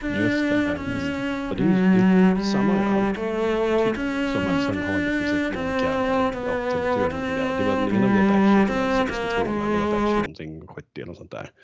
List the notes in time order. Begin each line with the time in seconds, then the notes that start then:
0.01 D4
0.76 C#4
1.58 F#3
2.35 G3
3.15 A3
3.95 C#4
4.73 D4
5.54 C4
6.33 B3
7.11 C4
7.91 G3
8.68 C4
9.09 A#3
9.45 G#3